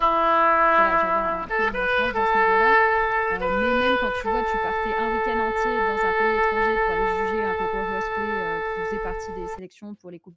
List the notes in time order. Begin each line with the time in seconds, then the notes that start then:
0.00 E4
1.49 A4
1.73 B4
2.14 A4
3.40 B4
4.25 A4